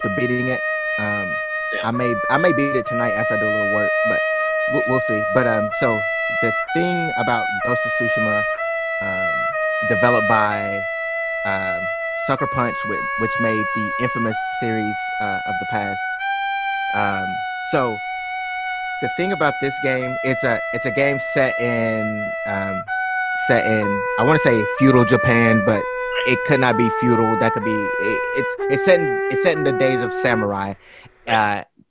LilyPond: \new Staff \with { instrumentName = "trumpet" } { \time 4/4 \tempo 4 = 63 dis''2 d''4 dis''4~ | dis''2 e''4 fis''4 | dis''4 e''4 dis''4 e''4~ | e''4 cis''2 fis''4~ |
fis''4 g''4 fis''2~ | fis''4 e''2. | fis''4 b'4 d''4 b'4 | a'4 b'4 g'4 fis'4 | }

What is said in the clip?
to beating it. Um, Yeah. I may I may beat it tonight after I do a little work, but we'll, we'll see. But um, so the thing about Ghost of Tsushima, um, developed by um, Sucker Punch, which, which made the infamous series uh, of the past. Um, so the thing about this game, it's a it's a game set in um, set in I want to say feudal Japan, but it could not be feudal. That could be it, it's it's set in it's set in the days of samurai, uh,